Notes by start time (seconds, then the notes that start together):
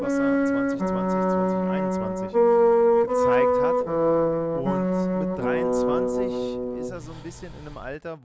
0.00 C#4
0.79 F#3
2.32 A#3
3.06 B3
3.85 E3
4.64 F#3
5.37 B2